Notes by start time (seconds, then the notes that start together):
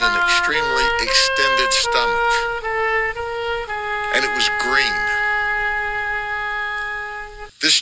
0.00 F4
0.53 A#4
1.06 C5
1.83 A#4
2.62 A4
3.15 A#4
3.67 G#4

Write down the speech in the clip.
an extremely extended stomach, and it was green. This